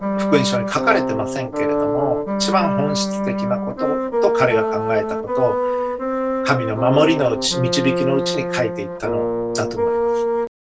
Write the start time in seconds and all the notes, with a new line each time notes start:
0.00 G3
0.73 C3
1.51 D3
2.25 G3
3.75 C4
4.10 A#3
4.48 A3
5.26 B3
5.98 C4
6.74 C3
7.49 F3
9.02 A#2
9.75 A#3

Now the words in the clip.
福音書に書かれてませんけれども、一番本質的なことと彼が考えたことを神の守りのうち、導きのうちに書いていったのだと思います。